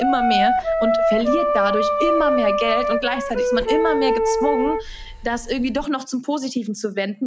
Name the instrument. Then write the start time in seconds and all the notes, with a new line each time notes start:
flute
0.00 F#5
0.63 E5
1.23 D5
3.01 C#5
3.33 B4
3.65 A4